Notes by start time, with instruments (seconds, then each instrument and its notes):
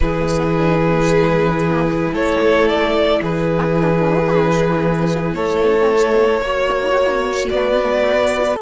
0.00 cello E3, viola E4, violin G#4 B4
2.12 cello A3, violin A4 C#5
2.68 violin D5
3.21 cello E3, violin G#4 B4
5.34 cello A3, violin A4 C#5
6.40 cello A#3, viola F#4, violin C#5
7.49 cello B3, violin B4 D5